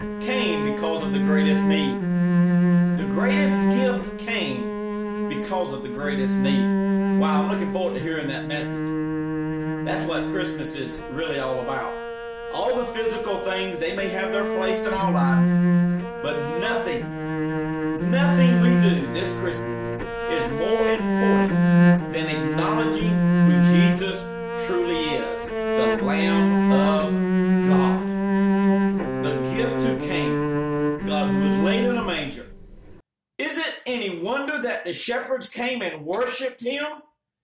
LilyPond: \new Staff \with { instrumentName = "cello" } { \time 4/4 \tempo 4 = 60 gis4 g4 f4 g4 | gis2 g2 | dis2. ais4~ | ais2 a4 f4 |
ais4 dis4 f4 ais,4 | ais8 a8 g8 f8 dis4 f4 | ais4. a8 g4 fis4 | g4 c4 d4 g4 | }